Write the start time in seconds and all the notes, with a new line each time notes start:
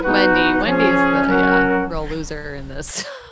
0.00 B2 D#4 F#4 B4
0.63 F3 C#4 G#4 C#5
1.26 F#3 F#4 A#4